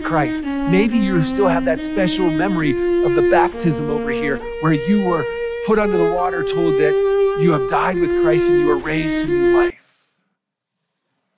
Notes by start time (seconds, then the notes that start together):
0.00 D#4
0.43 C#4
0.89 C4
1.76 D#4
2.64 F4
3.53 A#3
4.40 A#4
5.76 G#4
6.18 G4
7.92 F4
8.85 D#4
9.27 F4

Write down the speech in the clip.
Christ. Maybe you still have that special memory of the baptism over here where you were put under the water, told that you have died with Christ and you are raised to new life.